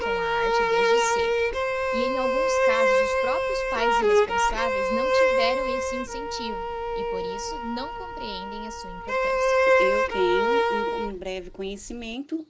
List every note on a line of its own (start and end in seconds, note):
0.00 1.51 A#4
1.53 3.77 C5
3.77 4.02 A#4
4.02 4.27 G#4
4.28 4.53 A#4
4.57 6.06 C5
6.06 9.08 A#4
9.08 10.09 C5
10.09 11.10 A#4